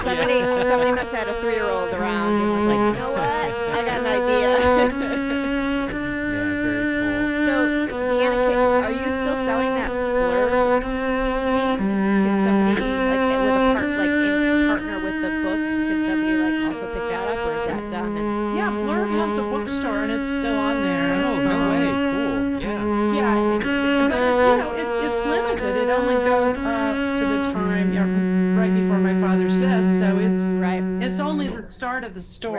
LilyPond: \new Staff \with { instrumentName = "cello" } { \time 4/4 \tempo 4 = 61 b4 ais4 gis4 ais4 | b4 cis'4 d'2 | b4 c'4 b4 c'4 | g4 c'4 d'4 dis'4~ |
dis'4 ais4 gis2 | cis'2. gis4 | cis'8 b8 ais4 b4 cis'4 | fis1 | }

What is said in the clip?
somebody yeah. somebody must have had a three year old around and was like, you know what, I got an idea. Man, very cool. So, Deanna, are you still selling that blurb zine? Could could somebody like with a part like in partner with the book? Could somebody like also pick that up, or is that done? And Yeah, Blurb has a bookstore and it's still on there. Oh, no Um, way. Cool. Yeah. Yeah, but it, you know, it, it's limited. It only goes up to the time, you know, right before my father's death. So it's right, it's only the start of the story.